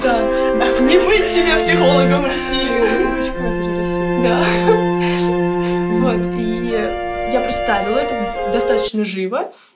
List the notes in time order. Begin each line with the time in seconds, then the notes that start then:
0.00 C4 E4 G4 C5
0.55 A#3
1.09 A3 F4 A4 F5
1.66 F3
2.22 C4 C5 G5
2.79 E4
3.33 F3 F4 A5
6.68 A#3 D5 F5
7.81 A#4
8.34 G#4 C5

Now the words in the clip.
Да. А не быть тебе психологом России. Блин, Махачкала это же Россия. Да. Вот. И я представила это достаточно живо